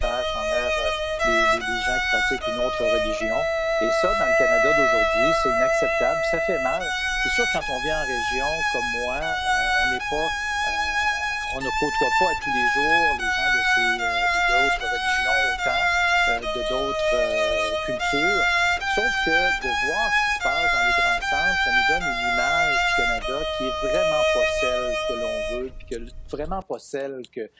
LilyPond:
\new Staff \with { instrumentName = "violin" } { \time 4/4 \tempo 4 = 75 dis''4. e''8 fis''4 dis''4 | e''1~ | e''8 fis''4 gis''2 fis''8~ | fis''8 gis''2 a''4 gis''8~ |
gis''8 fis''4 f''4 fis''4 f''8~ | f''8 dis''2 f''4 g''8~ | g''8 gis''4 f''4 g''4 f''8~ | f''4 dis''2. | }